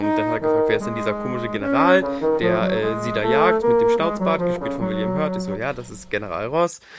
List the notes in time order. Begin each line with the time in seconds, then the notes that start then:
0.00 D#4
0.40 D#3
0.79 G#3
1.59 C#4
2.00 C#3
2.20 D#3
2.41 F3
2.60 F#3
2.80 G#3
3.21 A3
3.61 A#3
3.99 G#3
4.19 F#3
4.37 F3
4.59 C#3
4.79 F#3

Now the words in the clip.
Und dann hat er gefragt, wer ist denn dieser komische General, der äh, sie da jagt mit dem Schnauzbart, gespielt von William Hurt. Ich so, ja, das ist General Ross